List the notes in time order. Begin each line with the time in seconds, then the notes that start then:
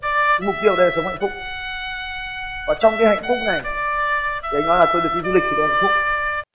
0.02 D5
0.40 E5
1.20 F#5
2.80 E5
3.22 F#5
3.63 D5
4.42 E5
5.23 D5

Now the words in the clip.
mục tiêu đây là sống hạnh phúc? Và trong cái hạnh phúc này thì anh nói là tôi được đi du lịch thì tôi hạnh phúc.